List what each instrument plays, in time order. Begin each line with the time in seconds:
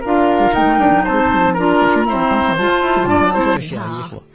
0.00 bassoon D4, clarinet F4, oboe A#4, flute F5
0.51 bassoon D#4, clarinet D#4, flute G5
0.78 bassoon D4
1.03 bassoon C4, oboe C5, flute A5
1.53 bassoon D4, clarinet F4, oboe A#4, flute A#5
2.05 clarinet C4, bassoon E4, oboe C5
2.57 bassoon F4, clarinet F4, flute A5
2.81 bassoon E4
3.06 bassoon D4, oboe D5
3.32 bassoon C4, clarinet E4, oboe C5